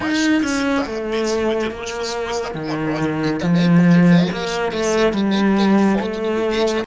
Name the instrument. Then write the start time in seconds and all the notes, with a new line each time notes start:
cello
0.00 D#4
0.42 C#4
0.85 A3
1.70 A#3
2.54 D#3
3.42 F3
4.31 A#3
4.72 A3
5.12 G3
6.00 A3